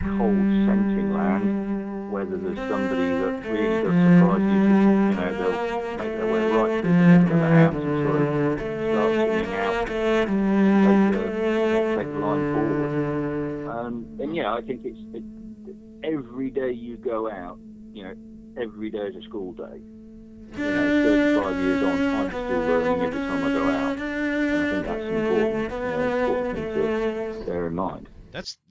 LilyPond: \new Staff \with { instrumentName = "cello" } { \time 4/4 \tempo 4 = 70 g2. c'4 | a8 f8 g4 ais4 a4 | f8 e8 d4 a4 ais8 a8 | g4 a4 d2 |
a1~ | a1 | d'4 cis'4 b4 cis'4 | d'4 a4 b4 a4 | }